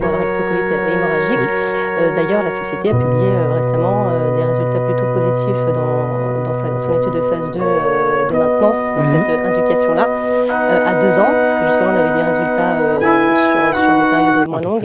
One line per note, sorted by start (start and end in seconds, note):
0.00 2.88 F#3
0.00 10.47 F#4
0.00 2.88 A#4
0.00 2.85 C#5
2.85 6.85 B2
2.85 7.58 B4
2.85 7.55 D#5
6.85 7.58 B3
7.58 8.30 A#3
7.58 8.30 C#5
7.58 8.31 C#5
8.30 13.00 B3
8.30 14.46 B4
8.30 10.48 D#5
10.48 13.01 D#4
10.48 13.00 F#5
13.00 13.73 E4
13.00 13.75 E4
13.00 13.72 G#5
13.72 14.46 D#4
13.72 14.46 F#4
13.72 14.44 F#5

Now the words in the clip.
dans la rectocolite hémorragique. Euh, d'ailleurs, la société a publié euh, récemment euh, des résultats plutôt positifs dans, son étude de phase 2 euh, de maintenance, dans mhm. cette indication-là, à deux ans, puisque jusque-là, on avait des résultats sur, sur des périodes moins longues.